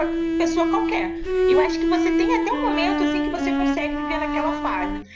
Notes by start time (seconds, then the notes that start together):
0.00 E4
1.25 F#4
1.66 E4
2.51 D4
3.37 C#4
3.76 D4